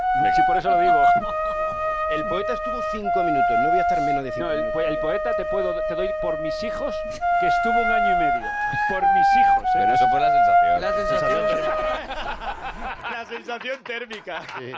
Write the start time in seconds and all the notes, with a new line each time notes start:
0.00 F#5
0.64 F5
1.20 D#5
3.03 F5
4.21 D#5
7.19 F5
8.40 G#5
9.00 G5
9.62 F#5
10.20 F5
10.81 D#5